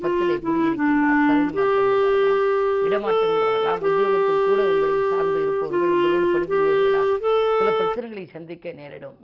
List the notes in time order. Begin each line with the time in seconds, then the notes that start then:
0.00 F4
0.41 E4
0.75 D4
1.53 G4
3.03 A4
3.80 G4
5.69 F4
6.47 G4
7.20 A4